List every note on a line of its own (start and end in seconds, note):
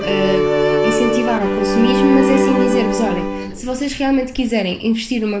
0.00 1.40 D3
0.00 1.42 F#4
0.00 1.39 A4
0.00 1.40 D5
1.39 3.50 G3
1.39 3.51 D4
1.39 3.48 G4
1.39 3.50 B4